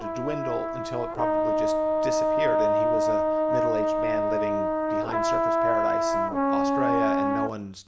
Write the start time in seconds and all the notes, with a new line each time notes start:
0.00 E4
1.17 D#4
5.11 E4
6.31 C#4